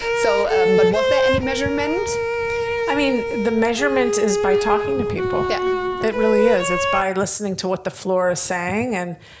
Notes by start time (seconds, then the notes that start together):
0.00 A#4
0.49 A4
0.93 C5
1.40 A#4
3.76 G#4
5.16 F#4
6.12 B4
6.58 C#5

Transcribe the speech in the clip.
So, um, but was there any measurement? I mean, the measurement is by talking to people. Yeah. It really is. It's by listening to what the floor is saying and